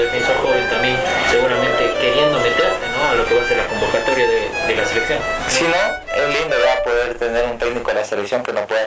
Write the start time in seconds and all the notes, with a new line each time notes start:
0.00 F#5
0.45 G5
1.05 F#5
1.53 E5
1.94 D5
2.36 E5
2.81 F#5
3.24 G5
3.68 A5
4.51 G#5
4.75 F#5
5.19 E5
5.40 F#5
5.52 G5
5.60 F#5
6.07 E5
6.47 D5